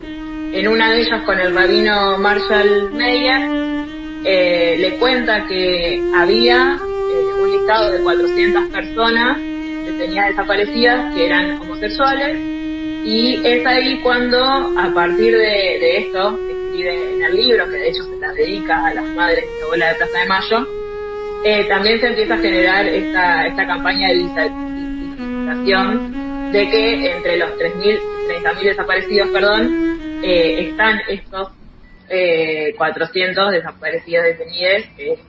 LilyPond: \new Staff \with { instrumentName = "viola" } { \time 4/4 \tempo 4 = 62 dis'4. f'8 g'4 d'4 | dis'2 f'4 g'4 | f'4 dis'2 d'4 | dis'2. f'4 |
fis'2. dis'4 | ais'4 gis'2 e'8 dis'8 | cis'2 b4 cis'4 | gis'2 fis'8 e'8 dis'4 | }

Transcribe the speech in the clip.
en una de ellas con el rabino Marshall Meyer, eh, le cuenta que había eh, un listado de 400 personas detenidas desaparecidas que eran homosexuales y es ahí cuando, a partir de, de, esto, que escribe en el libro, que de hecho se la dedica a las madres y abuela de Plaza de Mayo, eh, también se empieza a generar esta, esta campaña de visibilización de que entre los 3.000, 30.000 desaparecidos, perdón, eh, están estos eh, 400 desaparecidos detenidos